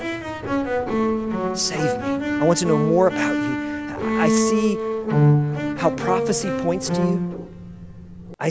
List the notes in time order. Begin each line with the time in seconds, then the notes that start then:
0.00 E4
0.21 D#4
0.46 C#4
0.64 B3
0.89 A3
1.32 F#3
1.78 B3
2.00 C#4
2.20 D4
2.64 A3
3.09 D4
4.01 A3
5.11 D3
5.55 D4
5.76 C4
6.00 A#3
6.42 C4
6.88 F3